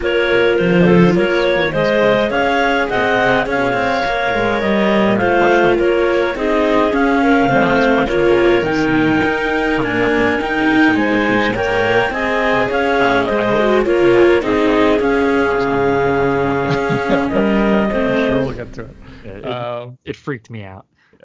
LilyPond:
<<
  \new Staff \with { instrumentName = "clarinet" } { \time 4/4 \tempo 4 = 104 cis''4 c''4 cis''4 dis''4 | f''4 fis''4 f''2 | dis''4 f''4 cis''4 dis''4 | f''2 cis''4 g''4~ |
g''4 gis''4 g''4 gis''4 | g''4 gis''4 f''4 dis''4 | cis''4 dis''4 f''2~ | f''2 dis''2 | }
  \new Staff \with { instrumentName = "clarinet" } { \time 4/4 ais'4. a'8 ais'8 cis''8 c''4 | cis''4 dis''4 cis''2~ | cis''4 c''4 ais'4 gis'4~ | gis'8 ais'8 c''4 ais'2~ |
ais'2. c''4 | cis''4 dis''4 cis''4 c''4 | ais'4 gis'2.~ | gis'2 ais'4 c''4 | }
  \new Staff \with { instrumentName = "viola" } { \time 4/4 f'2. gis'4~ | gis'2. ais'4~ | ais'4 f'2 dis'4 | cis'4 c'4 f'4 dis'4~ |
dis'4 ais4 dis'2 | ais'4 gis'2~ gis'8 fis'8 | f'4 dis'4 cis'2~ | cis'2. c'4 | }
  \new Staff \with { instrumentName = "cello" } { \time 4/4 ais4 f4 ais4 gis4 | cis'4 c'4 cis'8 c'8 ais8 gis8 | g4 a4 ais4 c'4 | cis'4 a4 ais4 dis4 |
dis'4 d'4 dis'4 gis4 | ais4 c'4 cis'4 gis4 | ais4 c'4 cis'4 cis4~ | cis4 cis'4 g4 a4 | }
>>